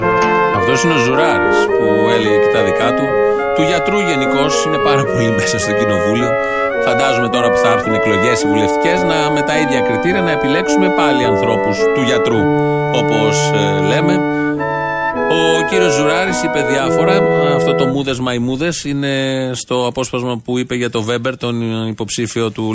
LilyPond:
<<
  \new Staff \with { instrumentName = "trumpet" } { \time 4/4 \tempo 4 = 107 c''4 d''4 ais'4 dis''4~ | dis''2 f''2 | cis''4 dis''2 e''4 | fis''4 d''4 e''4 fis''4~ |
fis''4 g''2 fis''4 | e''2 fis''2~ | fis''2 a''4 gis''4 | fis''2 e''2 | }
  \new Staff \with { instrumentName = "horn" } { \time 4/4 a'4 ais'4 f'4 ais'4 | c''8 cis''8 dis''8 c''8 cis''2~ | cis''2 c''4 cis''4~ | cis''4 b'4 a'2~ |
a'4 b'4 a'2 | b'4 a'2.~ | a'2. gis'4 | cis''4 b'8 a'8 gis'2 | }
  \new Staff \with { instrumentName = "trombone" } { \time 4/4 f'2 d'4 dis'4 | gis'1~ | gis'4 ais'4 gis'2 | fis'2 e'4 d'4~ |
d'2 e'4 d'4~ | d'4 cis'4 d'2~ | d'2 e'2~ | e'4 dis'4 b2 | }
  \new Staff \with { instrumentName = "tuba" } { \time 4/4 f4 ais4. gis8 g4 | gis8 ais8 c'8 gis8 cis'4. c'8 | ais8 gis8 fis4 gis4 cis'4 | ais4 b4 cis'4 d'4 |
cis'4 b4 cis'4 d'4 | g4 a4 d2~ | d4 d'4 cis'4 b4 | a4 b4 e2 | }
>>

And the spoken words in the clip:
Αυτός είναι ο Ζουράρης που έλεγε και τα δικά του. Του γιατρού γενικώς είναι πάρα πολύ μέσα στο κοινοβούλιο. Φαντάζομαι τώρα που θα έρθουν εκλογές οι βουλευτικές να με τα ίδια κριτήρια να επιλέξουμε πάλι ανθρώπους του γιατρού, όπως ε, λέμε. Ο κύριος Ζουράρη είπε διάφορα. Αυτό το μούδες μαϊμούδε είναι στο απόσπασμα που είπε για το Βέμπερ, τον υποψήφιο του